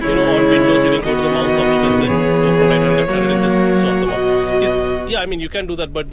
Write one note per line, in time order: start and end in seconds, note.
0.00 1.02 C#3
0.00 1.05 G#3
0.00 1.02 E4
0.00 1.01 C#5
1.01 2.03 D#3
1.01 3.06 B3
1.01 2.06 F#4
1.01 2.03 D#5
2.05 3.07 E3
2.05 3.08 G#4
2.05 4.07 C#5
3.06 4.08 F#3
3.06 4.07 A#3
3.06 5.12 F#4
4.07 5.11 B2
4.07 5.08 F#3
4.07 5.08 D#5